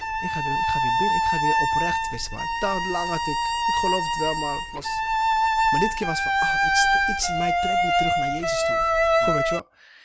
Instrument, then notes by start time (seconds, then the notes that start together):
violin
0.00 A5
2.37 A#5
4.83 A5
6.02 G5
7.22 F5
8.42 E5